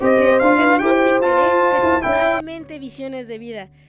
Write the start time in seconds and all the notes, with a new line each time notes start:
0.00 C4 G4 C5 D#5
0.39 D4 F4 F5
0.59 B4
0.79 E4 G4 C5 G5
1.20 F4 A5
1.82 E4
2.01 C#4 E4 E5 G5